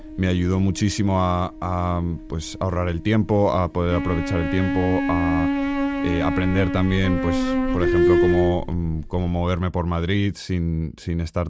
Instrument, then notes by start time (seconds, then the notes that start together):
viola
0.00 D#4
3.89 C#4
7.01 C4
7.79 F4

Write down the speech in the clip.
me ayudó muchísimo a, pues ahorrar el tiempo, a poder aprovechar el tiempo, a eh, aprender también, pues, por ejemplo, cómo, mm, cómo moverme por Madrid sin, sin estar